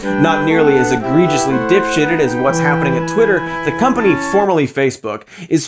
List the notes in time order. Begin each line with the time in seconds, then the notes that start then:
0.00 G3 D4 B4 G5
0.47 A3 C4 A4 F#5
0.75 B3 D4
0.98 C4 E4 G4 E5
1.24 B3
1.48 A3 C5 F#5
1.99 B3 D#4 B4
2.24 G5
2.48 E3 E4
2.99 G#5
3.45 E4
3.95 C#4 C#5 A5